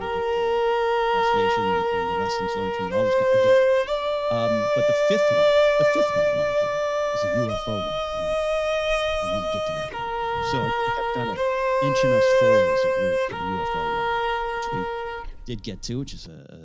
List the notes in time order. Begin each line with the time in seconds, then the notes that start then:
0.00 A#4
2.90 C5
3.87 D5
7.48 D#5
9.92 A#4
11.36 C5
13.31 A#4